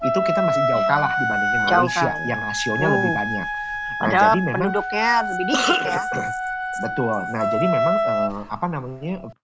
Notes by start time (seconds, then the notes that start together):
0.00 E5
0.91 F#5
1.85 G#5
4.62 F#5
7.37 E5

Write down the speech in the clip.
Itu kita masih jauh ya. kalah dibandingin Malaysia kalah. yang rasionya uh. lebih banyak. Nah, jadi memang penduduknya lebih dikit ya. Betul. Nah, jadi memang eh, apa namanya